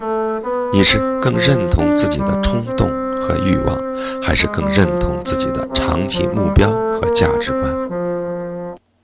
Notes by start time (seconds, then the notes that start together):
0.00 A3
0.43 B3
0.88 C4
1.31 F3
1.77 D4
2.17 G3
2.65 C4
4.38 G#3
4.59 G3
4.81 F3
5.24 C4
5.68 C3
6.13 F3
6.34 G3
6.58 A3
7.01 A#3
7.45 C4
7.88 F3